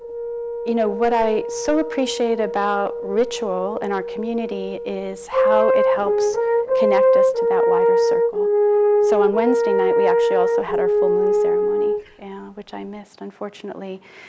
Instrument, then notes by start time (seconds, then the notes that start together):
horn
0.00 A#4
5.32 C5
6.03 G#4
6.33 A#4
6.67 C5
7.34 A#4
8.33 G#4
9.32 A#4
10.68 G#4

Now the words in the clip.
you know, what I so appreciate about ritual in our community is how it helps connect us to that wider circle. So on Wednesday night, we actually also had our full moon ceremony yeah, which I missed, unfortunately.